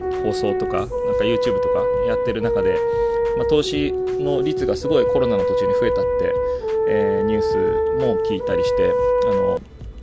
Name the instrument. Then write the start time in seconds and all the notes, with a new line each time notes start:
horn
0.00 F#4
0.90 B4
2.39 A#4
3.62 F#4
4.81 B4
6.60 A4
8.39 B4